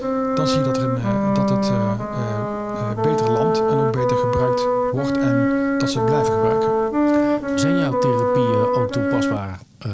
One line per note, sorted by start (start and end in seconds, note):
0.00 0.98 C4
1.03 1.97 G3
1.97 2.95 G#3
2.95 3.93 A3
3.95 4.93 B3
4.94 5.93 C#4
5.95 6.91 A3
6.91 7.40 D4
7.40 7.90 C#4
7.90 8.88 B3
8.88 9.37 C#4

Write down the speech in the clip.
Dan zie je dat, er een, uh, dat het uh, uh, beter landt en ook beter gebruikt wordt en dat ze het blijven gebruiken. Zijn jouw therapieën ook toepasbaar